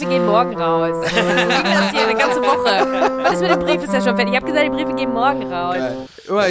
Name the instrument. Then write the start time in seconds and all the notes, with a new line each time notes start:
bassoon
0.01 F3
0.53 E3
1.10 F3
1.63 G3
1.92 A3
2.21 B3
2.76 C4
3.29 F3
3.86 G3
4.39 C3